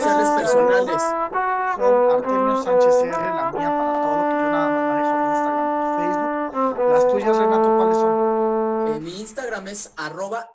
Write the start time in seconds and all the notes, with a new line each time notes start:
0.00 D4
0.45 B3
0.86 E4
1.33 F#4
1.78 B3
2.23 C4
2.64 B3
3.09 E4
3.56 D4
6.53 C4
6.76 B3
7.22 A3